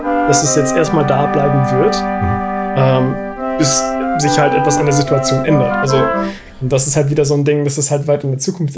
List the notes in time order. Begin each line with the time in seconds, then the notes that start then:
0.00 B3 D4 G4 F5
0.42 C4 D#5
0.84 G3 B3 D5
3.35 C4 E5
4.00 F5
4.20 B3 D4 G5
4.43 C4
4.62 D4
4.85 F5
5.03 C4 E5
5.45 G3 B3 D5
5.68 F4
5.85 A3 C4 E4 C5
6.09 G3 E4